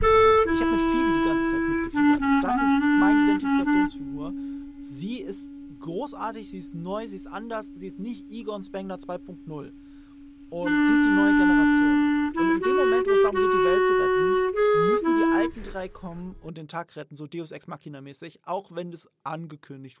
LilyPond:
\new Staff \with { instrumentName = "clarinet" } { \time 4/4 \tempo 4 = 124 a'4 e'2. | d'8 cis'8 b16 cis'8 d'4~ d'16 cis'8 d'8 | cis'1~ | cis'1~ |
cis'1~ | cis'2 d'2~ | d'4. e'8 fis'4 g'8 fis'8~ | fis'2 gis'4 e'4 | }